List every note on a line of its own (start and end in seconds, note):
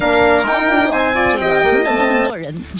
0.00 0.46 A#3
0.00 0.44 D4
0.00 0.90 A#4
0.00 0.45 F5
0.44 1.14 D#4
0.44 0.69 D#4
0.44 0.91 G5
0.69 0.92 D4
0.91 1.62 C4
0.91 1.14 C5
0.91 1.37 G#5
1.14 1.37 F4
1.14 1.37 D5
1.37 1.87 G4
1.37 2.30 D#5
1.37 1.83 G5
1.63 1.84 A#3
1.84 2.30 A3
1.84 2.30 C4
1.84 2.30 A5